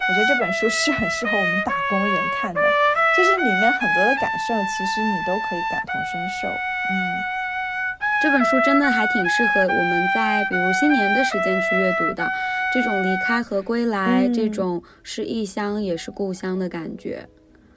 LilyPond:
\new Staff \with { instrumentName = "trumpet" } { \time 4/4 \tempo 4 = 143 fis''4 e''2 dis''4 | cis''2 d''4 e''4 | fis''4 gis''4 a''2~ | a''2 fis''2~ |
fis''2. gis''4 | e''4 fis''4 gis''4 g''4~ | g''4 fis''4 g''4 e''4~ | e''4 fis''2. | }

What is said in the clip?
我觉得这本书 是很适合我们打工人看的，就是里面很多的感受，其实你都可以感同身受，嗯。这本书真的还挺适合我们在比如新年的时间去阅读的，这种离开和归来，这种是异乡也是故乡的感觉。